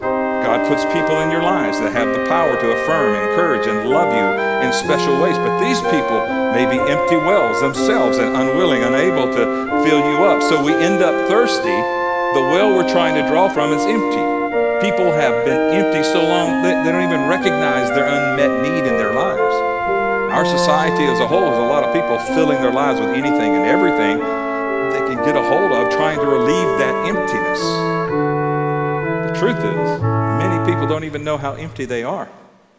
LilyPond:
<<
  \new Staff \with { instrumentName = "trumpet" } { \time 4/4 \tempo 4 = 62 c''2 dis''2 | f''8 g''8 gis''4 g''4 f''4 | e''2 f''4 g''4 | a''4 g''4 f''2 |
g''4 gis''4 g''8 f''8 dis''4 | f''4 a''4 g''2 | f''4 e''4 d''4 cis''4 | d''8 cis''8 b'2 a'4 | }
  \new Staff \with { instrumentName = "horn" } { \time 4/4 g'2 c''2 | ais'4 gis'4 cis''8 c''4 ais'8 | c''2 a'4 c''4~ | c''2 ais'4 d''4 |
dis''2 d''4 c''4~ | c''8 ais'8 c''8 a'8 d''4 c''8 ais'8 | a'4. g'8 f'8 g'8 a'4~ | a'2~ a'8 gis'8 e'4 | }
  \new Staff \with { instrumentName = "trombone" } { \time 4/4 dis'2 g'4 gis'4 | d'8 e'8 f'4. e'8 f'4 | g'2 f'4 g'4 | f'4 dis'4 f'4 ais'4~ |
ais'4 dis'8 f'8 g'2 | f'2. e'4 | d'4 cis'4 d'4 e'4 | d'8 e'8 fis'4 e'8. d'16 cis'4 | }
  \new Staff \with { instrumentName = "tuba" } { \time 4/4 c'8 d'8 dis'8 d'8 c'8 ais8 gis4 | g4 f4 ais8 c'8 cis'4 | c'2 d'4 e'4 | f'4 c'4 d'4 ais4 |
dis'4 c'4 b4 c'8 ais8 | a8 g8 f4 ais4 c'4 | d'4 a4 ais4 a8 g8 | fis8 e8 d4 e4 a,4 | }
>>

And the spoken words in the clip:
God puts people in your lives that have the power to affirm, encourage, and love you in special ways. But these people may be empty wells themselves and unwilling, unable to fill you up. So we end up thirsty. The well we're trying to draw from is empty. People have been empty so long they don't even recognize their unmet need in their lives. Our society as a whole has a lot of people filling their lives with anything and everything they can get a hold of, trying to relieve that emptiness. The truth is, Many people don't even know how empty they are.